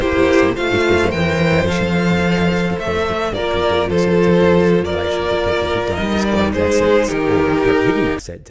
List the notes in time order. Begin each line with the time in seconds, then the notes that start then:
0.00 A#3 E4 G4 C5
0.54 A3 F4 C5 F5
1.10 E3 A#4 G5
1.65 F3 A4 F5
2.78 A3 E5
3.33 A#3 F4 A#4 D5
3.89 F3 A4 C5
4.84 A#3 A#4 D5
5.95 G3 D#4 D#5
6.23 D5
6.53 G#3 G#4 C5
7.08 D#3 G4 A#4
7.64 D#4